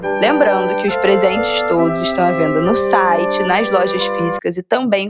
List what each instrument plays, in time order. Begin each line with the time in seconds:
0.00 tuba G3, trombone D4, horn B4, trumpet G5
0.86 tuba A3, trombone A4, horn C5, trumpet F5
1.33 tuba B3, horn D5
1.76 tuba C4, trombone G4, horn E5, trumpet E5
2.22 horn C5
2.65 tuba G3, trumpet D5
3.07 trombone D4
3.52 trombone G4, horn B4
3.98 trombone F4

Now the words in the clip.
Lembrando que os presentes todos estão à venda no site, nas lojas físicas e também